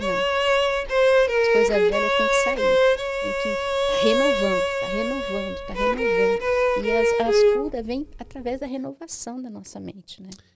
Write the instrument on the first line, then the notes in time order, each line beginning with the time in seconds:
violin
0.00 C#5
0.89 C5
1.27 A#4
1.72 G#4
1.91 C#5
2.57 C5
2.97 C#5
5.74 B4
5.97 A#4
6.40 B4
6.83 A#4
7.26 G#4